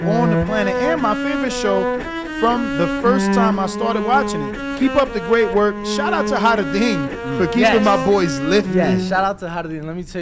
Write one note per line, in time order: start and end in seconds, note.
0.00 0.47 E3
0.47 0.98 B3
0.99 1.47 C#4
1.47 1.98 B3
2.03 2.26 E4
2.26 2.51 D#4
2.53 3.03 C#4
3.03 3.52 G3
3.52 4.54 G#3
4.55 4.81 C#4
4.83 5.06 C4
5.06 5.57 A#3
5.57 6.57 G#3
6.57 7.08 C#4
7.13 7.61 A#3
7.61 8.11 C4
8.13 8.63 C#4
8.63 9.14 F#3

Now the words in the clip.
on the planet and my favorite show from the first time I started watching it. Keep up the great work. Shout out to Hadading for keeping Yes. my boys lifted. Yeah, shout out to Hadidin. Let me tell